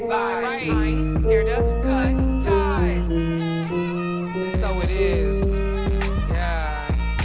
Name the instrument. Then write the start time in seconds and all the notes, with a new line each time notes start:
tuba
0.00 A#3
0.60 D#3
1.24 A3
1.54 A#3
1.82 C4
2.45 G3
2.76 F3
3.07 E3
3.70 F3
4.33 F#3
4.95 G3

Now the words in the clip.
vibes. Right. I ain't scared to cut ties. And so it is. Yeah,